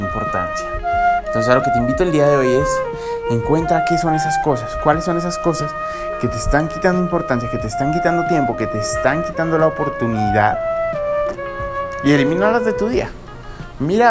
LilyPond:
\new Staff \with { instrumentName = "flute" } { \time 4/4 \tempo 4 = 148 dis''2 f''4 dis''4 | f''8 dis''8 cis''4 c''4 ais'4~ | ais'4 f''4 g''4 dis''4~ | dis''1~ |
dis''2. f''4~ | f''4 dis''2 cis''4~ | cis''4 fis''4 e''4 d''4 | cis''2 b'2 | }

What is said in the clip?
importancia. Entonces a lo que te invito el día de hoy es encuentra qué son esas cosas, cuáles son esas cosas que te están quitando importancia, que te están quitando tiempo, que te están quitando la oportunidad y elimínalas de tu día. Mira